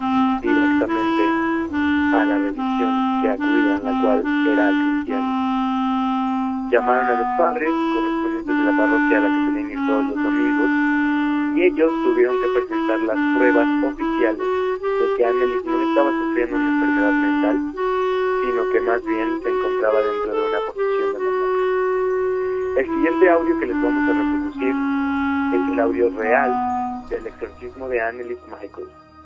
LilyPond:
\new Staff \with { instrumentName = "clarinet" } { \time 4/4 \tempo 4 = 71 c'8 d'8 e'4 d'4 c'4 | d'8 c'8 d'4 c'2 | b4 e'4 d'4. cis'8 | d'2 e'8 fis'8 e'8 d'8~ |
d'8 e'8 fis'8 g'8 fis'8 e'4 d'8~ | d'4 fis'4. e'8 fis'8 gis'8 | a'8 g'8 fis'2 e'4 | d'4 cis'2 b4 | }